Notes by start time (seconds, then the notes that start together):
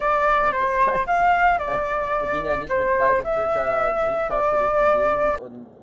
0.00 D5
0.52 C5
1.06 F5
1.58 D5
2.69 C5
3.23 E5
4.30 D5